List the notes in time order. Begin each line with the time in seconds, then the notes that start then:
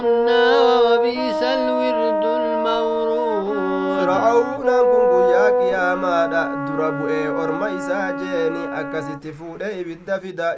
0.00 A#3
1.14 D#4
3.46 C#4
4.60 B3
5.76 C#4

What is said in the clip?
النار وبئس الورد المورود qiyaamaadha dura bu'ee orma isaa jeeni akkasitti fuudhee ibidda fida